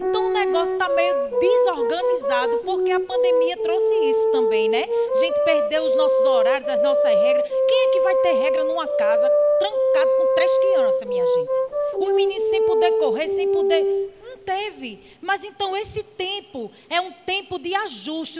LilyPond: \new Staff \with { instrumentName = "horn" } { \time 4/4 \tempo 4 = 136 fis'2 cis''4 b'4 | ais'8 b'8 cis''8 ais'8 fis'4 b'4 | a'2. ais'8 c''8 | d''4 c''2 d''4~ |
d''4 c''2. | d''2 c''2~ | c''4 b'4 c''8 d''8 g'4 | a'2 g'2 | }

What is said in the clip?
Então o negócio está meio desorganizado, porque a pandemia trouxe isso também, né? A gente perdeu os nossos horários, as nossas regras. Quem é que vai ter regra numa casa trancado com três crianças, minha gente? Os meninos sem poder correr, sem poder. Não teve. Mas então esse tempo é um tempo de ajuste.